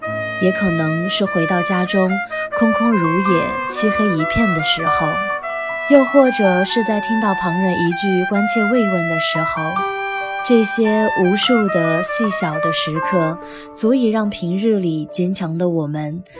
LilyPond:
\new Staff \with { instrumentName = "trumpet" } { \time 4/4 \tempo 4 = 144 dis''2. d''4~ | d''8 dis''8 f''8 dis''8 d''4 c''4~ | c''4 d''4 e''4 f''8 d''8~ | d''4 e''2 g''4 |
a''2. g''4 | f''4 e''2 g''4~ | g''2 a''4 g''8 f''8 | dis''4 d''8 dis''16 f''16 d''4 c''4 | }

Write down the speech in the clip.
也可能是回到家中空空如也、漆黑一片的时候，又或者是在听到旁人一句关切慰问的时候。这些无数的细小的时刻，足以让平日里坚强的我们